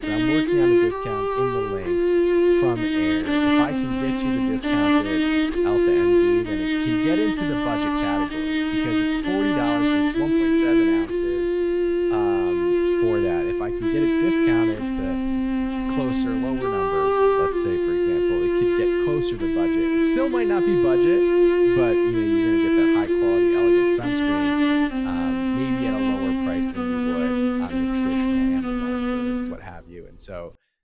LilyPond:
\new Staff \with { instrumentName = "viola" } { \time 4/4 \tempo 4 = 65 dis'8 f'8 g'4 f'4 dis'8 d'8 | c'4 d'8 dis'8 f'4 dis'4 | d'4 dis'4 d'4 e'4 | f'2. e'4 |
c'2 g'4 f'4~ | f'4 e'4 f'2 | e'4 f'4 d'4 c'4~ | c'4 b4 c'4 b4 | }